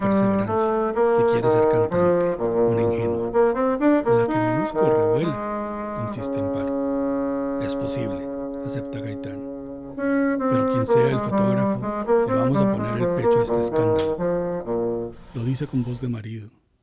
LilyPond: \new Staff \with { instrumentName = "bassoon" } { \time 4/4 \tempo 4 = 127 g4 a4 ais4 dis4 | f4 ais,2 ais8 c'8 | d'8 ais8 dis'4 dis4 gis4~ | gis4 cis2.~ |
cis1~ | cis4 cis'4 c'4 ais8 gis8 | g4 gis8 ais8 c'8 g8 gis8 f8 | ais8 ais,8 dis4 f4 ais,4 | }